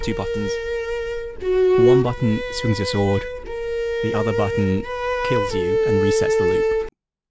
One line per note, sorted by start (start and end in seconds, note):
0.00 1.36 A#4
1.41 2.05 F#4
2.05 3.43 B4
3.46 4.84 A#4
4.84 5.50 B4
5.50 6.88 A4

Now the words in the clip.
two buttons. One button swings your sword. The other button kills you and resets the loop.